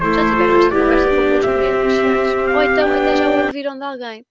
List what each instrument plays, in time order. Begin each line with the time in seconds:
0.00 double bass A3, viola E4, clarinet A4, trumpet C5
0.37 viola F4
0.70 double bass B3, viola E4, clarinet G4, trumpet D5
1.10 viola D4
1.42 viola C4, double bass C4, trumpet E5
2.47 trumpet F5
2.80 double bass B3, viola D4, trumpet G5